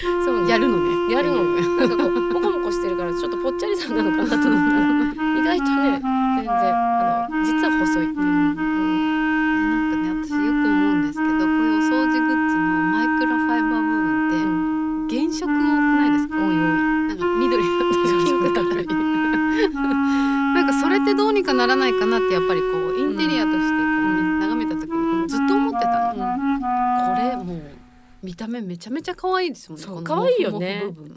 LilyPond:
\new Staff \with { instrumentName = "clarinet" } { \time 4/4 \tempo 4 = 70 f'1~ | f'8 dis'8 d'4 dis'8 cis'8 c'8 ais8~ | ais8 dis'4 d'8 dis'2 | d'4 dis'2.~ |
dis'2 d'4 dis'4 | f'2 dis'4 cis'4~ | cis'4 fis'2 dis'4~ | dis'4 e'8 cis'8 ais8 b16 cis'16 b4 | }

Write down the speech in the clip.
そうやるのねやるのね。なんかこうモコモコしてるからちょっとぽっちゃりさんなのかなと思ったら意外とね全然あの実は細いっていう。うんうんでなんかね私よく思うんですけどこういうお掃除グッズのマイクロファイバー部分ってうん原色多くないですか？多い多い。なんか緑だったり そうそうピンクだったり。なんかそれってどうにかならないかなってやっぱりこうインテリアとしてこう、みうん。眺めた時にうん。ずっと思ってたの、うん。これもう見た目めちゃめちゃ可愛いですもんね可愛いよね。